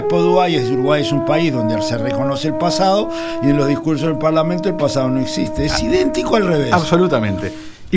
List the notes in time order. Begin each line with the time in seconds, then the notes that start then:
0.00 G#4
0.49 F#4
0.97 E4
1.45 D#4
1.93 C#4
2.40 D#4
2.88 E4
3.86 D#4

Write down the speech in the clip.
Expo Dubai es Uruguay es un país donde se reconoce el pasado y en los discursos del Parlamento el pasado no existe. Es idéntico al revés. Absolutamente. Y